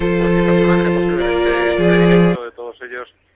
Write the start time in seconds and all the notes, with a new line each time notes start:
0.00 F3 F4 A4 C5
1.17 A#3 A#4 D5
1.77 F3 G#4